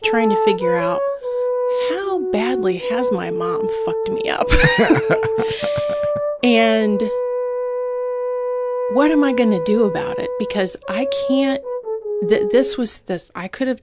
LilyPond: \new Staff \with { instrumentName = "horn" } { \time 4/4 \tempo 4 = 150 a'4. b'8 cis''4 b'4~ | b'4 fis'2 b'4 | a'2. b'4 | a'2 d''2 |
cis''4 b'2.~ | b'1~ | b'2. cis''4~ | cis''4 b'8 a'8 gis'2 | }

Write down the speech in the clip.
trying to figure out how badly has my mom fucked me up? and what am I going to do about it? Because I can't th- this was this I could have